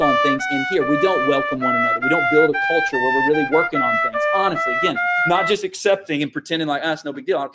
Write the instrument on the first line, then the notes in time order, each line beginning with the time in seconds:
trumpet
0.00 D5
0.38 F#5
0.79 D5
1.60 E5
2.00 F5
2.52 G5
2.92 A5
3.32 G5
3.51 F5
3.73 E5
4.12 D5
4.54 E5
4.94 F5
5.33 E5